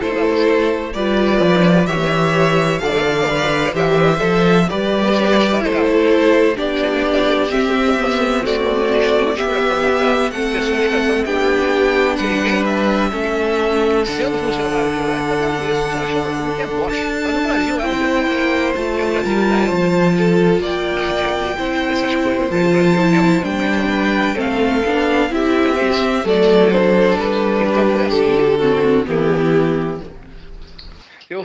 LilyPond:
<<
  \new Staff \with { instrumentName = "violin" } { \time 4/4 \tempo 4 = 64 c''4 d''4 e''4 f''4 | e''4 d''4 c''4 d''4 | e''4 d''4 e''4 fis''4 | g''4 fis''8 e''4. fis''4~ |
fis''2 a''4 g''4 | a''2 g''2 | a''4 g''4 f''4 e''4 | d''8 c''8 b'4 a'4 g'4 | }
  \new Staff \with { instrumentName = "violin" } { \time 4/4 a'4 b'4 cis''4 d''4 | g'8 a'8 b'4 a'4 g'4~ | g'4 fis'4 g'4 a'4 | g'4 b'4 a'2~ |
a'2. c''4~ | c''8 ais'8 c''8 a'8 d''4 c''4~ | c''4. b'8 a'4 g'4 | a'4. g'4 fis'8 e'4 | }
  \new Staff \with { instrumentName = "viola" } { \time 4/4 e'4 f'4 g'4 a'8 b'8 | c''4 g'4 e'4 d'4 | c'8 b8 a4 b4 c'4 | d'2 cis'4 d'4~ |
d'2. e'4 | f'2. e'4 | f'8 e'8 d'4 c'8 d'8 e'8 c'8 | a8 d'2 c'8 b4 | }
  \new Staff \with { instrumentName = "cello" } { \time 4/4 a4 g8 f8 e4 d4 | e8 f8 g4 a4 b4 | c'2 b4 a4 | b4 g4 a4 d4~ |
d2 d'4 c'8 ais8 | a8 g8 f4 ais4 c'4 | f4 g4 a8 b8 c'4 | fis4 g4 d4 e4 | }
>>